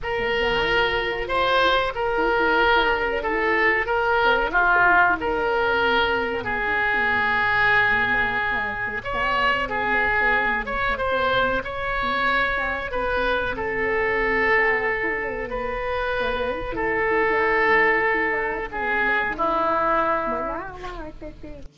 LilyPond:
\new Staff \with { instrumentName = "oboe" } { \time 4/4 \tempo 4 = 93 ais'2 c''4 ais'4~ | ais'4 a'4 ais'4 f'4 | ais'2 gis'2~ | gis'2 cis''4 gis'4~ |
gis'8 cis''8 c''4 cis''2 | b'4 a'2. | b'2 a'2~ | a'4 gis'4 e'2 | }